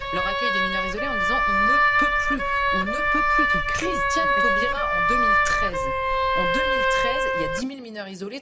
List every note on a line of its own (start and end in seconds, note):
0.00 0.95 C#5
0.96 2.38 D5
2.38 2.85 C#5
2.85 3.80 D5
3.81 4.76 C#5
4.76 5.71 D5
5.71 7.62 C5